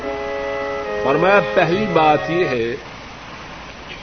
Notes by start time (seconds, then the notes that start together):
0.00 C#4 G#4 C#5 E5
0.83 G#3 C5 D#5
1.69 C#3 C#5 E5
2.13 F#4 D#5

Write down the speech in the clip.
فرمایا، پہلی بات یہ ہے،